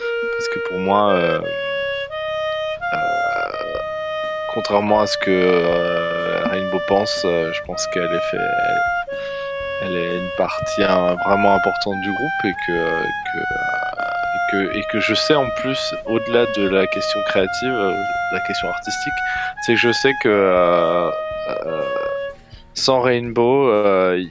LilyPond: \new Staff \with { instrumentName = "clarinet" } { \time 4/4 \tempo 4 = 86 ais'4. c''8 cis''4 dis''4 | f''4 dis''2 d''4~ | d''2. dis''4 | f''4 cis''2 dis''4 |
f''4 g''4 gis''4 fis''4 | f''4 dis''2 cis''4 | dis''4 f''2 fis''4 | gis''4 dis''2 cis''4 | }